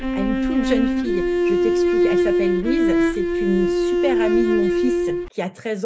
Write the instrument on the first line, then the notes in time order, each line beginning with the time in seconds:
viola
0.00 C4
1.04 F4
2.65 E4
3.14 F4